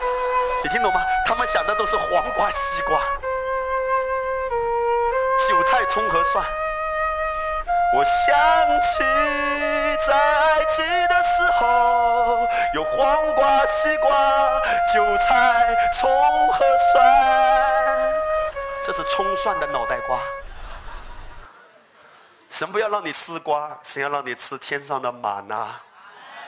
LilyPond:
\new Staff \with { instrumentName = "flute" } { \time 4/4 \tempo 4 = 94 b'4 fis''4 dis''2 | cis''4 c''2 ais'4 | c''4 cis''4 dis''2 | f''2 dis''8 cis''8 dis''4~ |
dis''4 f''2. | dis''2. f''4~ | f''4 fis''4 f''4 dis''4~ | dis''4 cis''2. | }